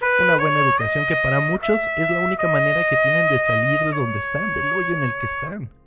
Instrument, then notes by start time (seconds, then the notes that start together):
trumpet
0.01 B4
0.38 C#5
0.78 D#5
1.62 E5
2.38 D#5
3.92 C#5